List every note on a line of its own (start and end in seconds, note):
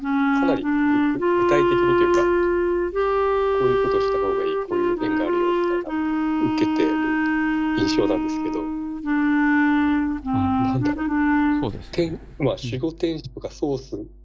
0.00 0.58 C#4
0.59 1.18 D4
1.18 2.92 F4
2.92 4.67 G4
4.67 4.96 F4
4.96 5.24 D#4
5.24 5.83 F4
5.86 9.03 D#4
9.03 10.19 D4
10.22 10.78 C4
10.78 10.93 D4
10.94 11.07 D#4
11.07 11.65 D4